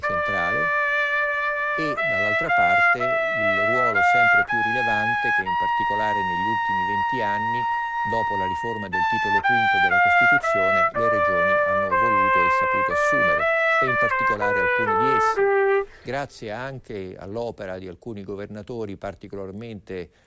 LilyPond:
\new Staff \with { instrumentName = "trumpet" } { \time 4/4 \tempo 4 = 121 d''1 | e''4 f''4 e''2 | f''4 gis''2 ais''4~ | ais''1~ |
ais''2 a''4 g''4 | f''4 e''4 d''2 | c''2 d''4 e''4 | d''8 c''8 b'4 a'4 g'4 | }